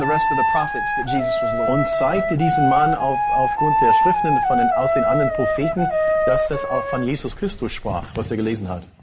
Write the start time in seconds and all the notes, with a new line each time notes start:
0.00 A5
0.59 G#5
1.05 F#5
1.18 E5
2.37 F#5
2.97 G#5
3.56 A5
4.14 G#5
4.43 F#5
4.71 E5
5.29 D#5
5.60 E5
5.76 F#5
5.90 D#5
6.51 C#5